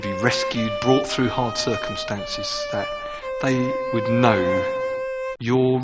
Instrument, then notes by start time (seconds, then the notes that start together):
violin
0.00 C5
0.54 D5
1.07 D#5
2.17 D5
3.21 C5